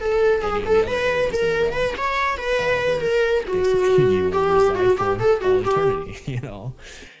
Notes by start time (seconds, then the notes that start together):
0.00 A4
0.41 G#4
0.65 A4
0.87 B4
1.32 A#4
1.72 B4
1.97 C#5
2.37 B4
3.00 A#4
3.47 F#4
4.32 G4
4.75 F#4
4.97 G4
5.19 A4
5.41 F#4
5.64 G4